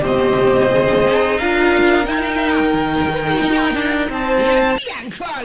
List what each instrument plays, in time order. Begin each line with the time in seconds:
0.00 cello C4, viola G4, violin C5 D#5
0.70 viola G#4
1.38 cello D4, viola F4, violin A#4 F5
2.04 viola D#4, cello D#4, violin G5
2.73 cello D#3
3.41 cello D#4
3.74 cello D4
4.09 cello C4, violin C5 A5